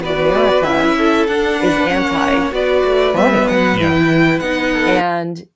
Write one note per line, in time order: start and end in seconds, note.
0.00 0.62 B3
0.00 0.66 F#4
0.00 0.96 B4
0.00 0.63 D5
0.63 1.27 C#4
0.63 1.28 E4
0.63 1.26 E5
0.97 1.60 A4
1.27 1.89 D4
1.27 1.88 D4
1.27 2.52 F#5
1.60 1.91 B4
1.88 2.51 A#3
1.88 2.51 C#4
1.88 2.54 C#5
2.51 2.83 B3
2.51 3.13 F#4
2.51 4.72 B4
2.51 3.16 D5
2.83 3.15 A3
3.15 3.47 G3
3.15 3.77 B3
3.15 3.47 E5
3.47 3.77 F#3
3.47 3.79 F#5
3.77 4.40 E3
3.77 4.42 E4
3.77 4.39 G5
4.39 5.01 B3
4.39 5.01 D#4
4.39 5.01 F#5
4.72 5.01 A4